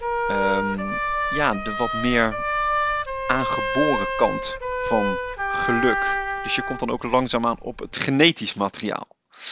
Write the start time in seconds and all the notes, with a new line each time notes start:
0.00 A#4
0.77 D5
1.51 D#5
2.30 D5
3.06 C5
4.60 B4
5.36 G4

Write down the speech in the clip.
um, ja, de wat meer aangeboren kant van geluk. Dus je komt dan ook langzaamaan op het genetisch materiaal.